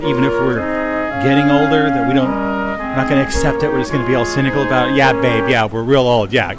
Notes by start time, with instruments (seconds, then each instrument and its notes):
0.00 bassoon A#3, clarinet F4, oboe A#4, flute C#5
0.53 bassoon C4, clarinet D#4, oboe G#4, flute D#5
1.08 bassoon C#4, clarinet C#4, flute F5
2.19 bassoon G3, oboe A#4, flute D#5
2.77 bassoon G#3, clarinet C4, oboe G#4
3.31 bassoon A#3, clarinet C#4, flute C#5
3.59 clarinet D#4, oboe G4
3.86 bassoon G#3, clarinet F4, oboe G#4
4.44 clarinet D#4, flute C5
4.98 bassoon A#3, clarinet C#4, flute C#5
5.27 oboe G4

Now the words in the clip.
even if we're getting older, that we don't, we're not going to accept it. We're just going to be all cynical about, yeah, babe, yeah, we're real old, yeah,